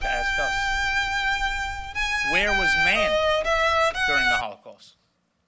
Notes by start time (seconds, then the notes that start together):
0.01 G5
1.94 G#5
2.46 G5
2.95 D#5
3.44 E5
3.94 F#5